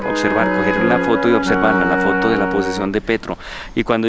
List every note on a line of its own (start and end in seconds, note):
0.00 0.39 G#3
0.00 0.74 D#4
0.00 1.45 G#4
0.00 1.45 B4
0.39 0.75 F#3
0.74 1.08 F3
0.74 2.91 C#4
1.08 1.44 C#3
1.44 2.88 F#3
1.44 2.89 F#4
1.44 2.91 A#4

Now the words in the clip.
observar, coger una foto y observarla, la foto de la posesión de Petro. Y cuando